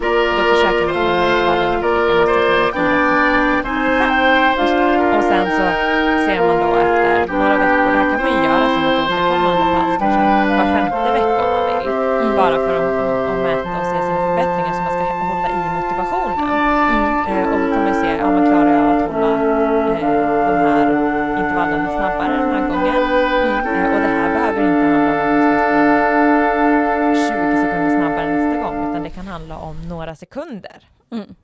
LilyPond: <<
  \new Staff \with { instrumentName = "flute" } { \time 4/4 \tempo 4 = 66 d''4 f''4 d''4 g''4 | gis''8 g''8 f''4 g''4 f''4 | g''2 a''4 g''8 f''8~ | f''4 e''2 a''4~ |
a''2.~ a''8 g''8 | f''4 e''4 f''4 fis''4~ | fis''4 g''2 f''4~ | f''1 | }
  \new Staff \with { instrumentName = "oboe" } { \time 4/4 ais'4 c''4 ais'8 c''8 d''4 | c''4. ais'2 gis'8 | g'4 c''2 b'4 | c''1~ |
c''2 d''4 a'4~ | a'1~ | a'4 b'4 a'2~ | a'1 | }
  \new Staff \with { instrumentName = "clarinet" } { \time 4/4 f'2. d'4 | dis'4 f'4 dis'4 f'4 | d'4 e'4 f'8 e'8 d'4 | a'4 g'2 f'4~ |
f'2. e'4 | d'4 cis'4 d'2~ | d'2 e'4 d'4~ | d'1 | }
  \new Staff \with { instrumentName = "bassoon" } { \time 4/4 ais4 a4 ais4 b4 | c'4 d'4 dis'4 ais4 | b4 c'4 f4 g4 | a8 b8 c'4 c4 f4~ |
f4 f'4 d'4 cis'4 | d'4 a4 d2 | d'8 c'8 b4 cis'4 d'4~ | d'1 | }
>>